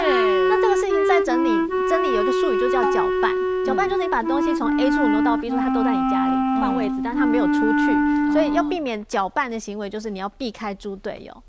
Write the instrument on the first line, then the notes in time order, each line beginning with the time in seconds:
clarinet
0.00 F#4
0.86 G4
1.26 E4
1.67 F#4
4.21 E4
4.59 D4
5.46 C4
7.10 D4